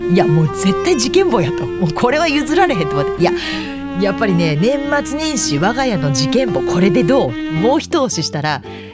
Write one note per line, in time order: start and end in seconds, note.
0.00 0.44 F4
0.46 0.90 G4
0.90 2.26 F4
2.28 2.50 D#4
2.50 2.71 F4
2.71 3.16 G4
3.18 3.41 F4
3.41 3.63 D#4
3.63 4.54 C#4
4.54 5.90 D#4
5.92 6.37 C4
6.37 7.28 F4
7.28 7.73 D#4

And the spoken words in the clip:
いやもう絶対事件簿やと。もうこれは譲られへんと思って。いややっぱりね年末年始我が家の事件簿これでどう？もう一押ししたら